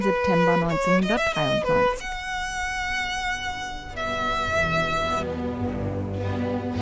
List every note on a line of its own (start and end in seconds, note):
0.00 0.65 B4
0.69 1.02 C#5
1.02 1.17 D#5
1.17 1.33 E5
1.33 1.63 D#5
1.63 1.96 B4
2.00 3.95 F#5
3.95 5.23 E5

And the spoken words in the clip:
September 1993.